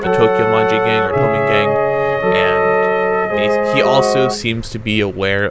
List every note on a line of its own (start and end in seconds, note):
0.00 1.11 F#3
0.00 1.09 A4
0.00 3.27 C#5
0.00 1.11 F#5
1.09 2.22 C#3
1.09 2.18 G#4
1.09 1.64 E5
1.64 4.37 D#5
2.21 3.30 F#3
2.21 3.29 A4
3.28 4.39 G#3
3.28 3.83 G#4
3.28 4.37 C5
3.83 4.38 F#4